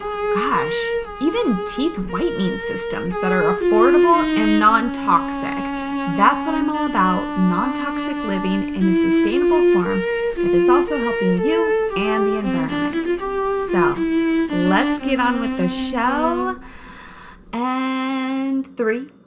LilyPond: \new Staff \with { instrumentName = "viola" } { \time 4/4 \tempo 4 = 116 gis'4 ais'4 gis'2 | ais'2 gis'4 f'4 | dis'4 cis'2.~ | cis'4 d'2.~ |
d'4 e'4 f'4 ais'4 | f'4 ais'4 a'4 g'4 | c'8 d'8 e'16 f'16 g'4 f'8 e'4 | d'4 c'2 b4 | }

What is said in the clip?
gosh, even teeth whitening systems that are affordable and non toxic. That's what I'm all about non toxic living in a sustainable form that is also helping you and the environment. So, let's get on with the show. And three,